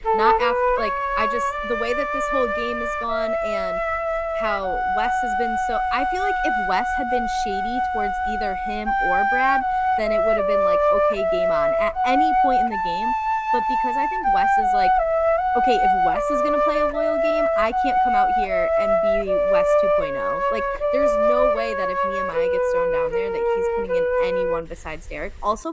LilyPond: \new Staff \with { instrumentName = "flute" } { \time 4/4 \tempo 4 = 78 a'8 b'8 cis''4 d''2 | e''2 fis''2~ | fis''2.~ fis''8 g''8~ | g''8 fis''8 e''8 d''4 e''4 fis''8~ |
fis''8 a''2 g''8 fis''8 e''8 | fis''4 d''4 e''4 fis''4 | e''4 d''4 cis''4 d''4 | cis''4 b'4 ais'4 b'4 | }